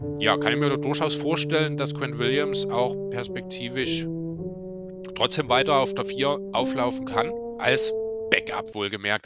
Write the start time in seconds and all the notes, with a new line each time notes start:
0.00 D3
2.17 G3
3.26 F#3
3.82 E3
4.37 F#3
5.47 G3
6.57 C4
7.10 A#3
7.65 A3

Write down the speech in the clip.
ja, kann ich mir durchaus vorstellen, dass Quinn Williams auch perspektivisch trotzdem weiter auf der 4 auflaufen kann als Backup wohlgemerkt.